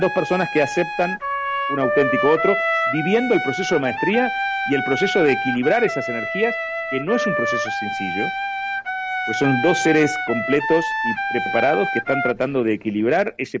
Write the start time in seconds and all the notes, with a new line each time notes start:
0.00 G#5
1.20 C#5
1.80 D5
2.36 E5
2.94 F#5
3.83 G5
3.97 A5
4.13 G5
4.71 F#5
5.27 G5
5.62 F#5
5.87 E5
7.07 D5
7.65 G5
8.84 F#5
9.43 G5
9.99 F#5
10.28 E5
10.59 A5
11.16 G5
12.05 F5